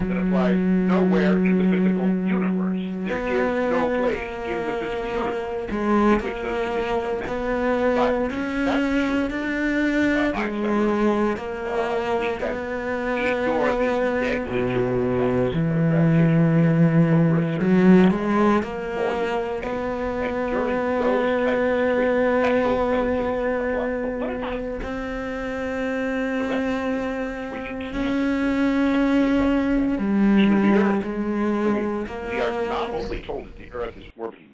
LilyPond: \new Staff \with { instrumentName = "cello" } { \time 4/4 \tempo 4 = 58 fis2. b4 | ais4. gis8 ais4 b4 | cis'4 d'4 gis4 ais4 | b2 b,4 e4~ |
e4 fis8 gis8 ais4 b4~ | b1 | c'2. cis'4~ | cis'4 g4 gis4 ais4 | }